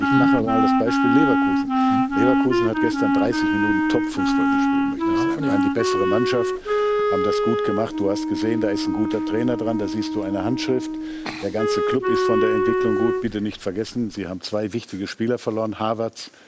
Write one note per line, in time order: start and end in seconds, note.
0.00 0.41 C#4
0.45 0.84 C4
0.84 1.66 C#4
1.67 2.08 C4
2.08 2.48 C#4
2.48 2.69 F4
2.71 2.92 D#4
2.92 3.28 C#4
3.28 4.11 D#4
4.14 4.97 C#4
4.97 5.37 E4
5.37 5.75 C#4
5.75 6.58 F#4
6.65 7.85 G#4
7.85 11.56 D#4
11.56 11.97 G#4
12.00 13.24 F#4